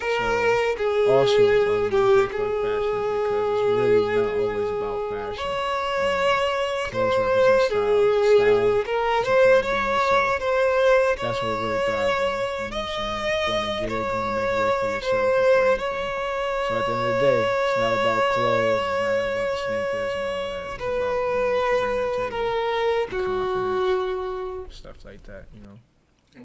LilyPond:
\new Staff \with { instrumentName = "violin" } { \time 4/4 \tempo 4 = 78 ais'4 gis'4. g'8 gis'4~ | gis'2. cis''4~ | cis''4 c''4 gis'4. ais'8 | c''8 cis''4 c''4 cis''4.~ |
cis''8 dis''4. cis''4. c''8~ | c''8 cis''2.~ cis''8~ | cis''2. b'4~ | b'4 ais'4 fis'2 | }